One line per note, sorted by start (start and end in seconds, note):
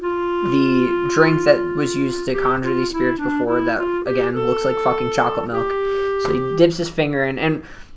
0.00 2.31 F4
2.31 2.60 G4
2.62 2.91 F4
2.91 3.17 E4
3.17 3.45 D4
3.45 3.74 E4
3.76 4.04 F4
4.04 4.32 G4
4.33 5.48 A4
5.51 6.63 G4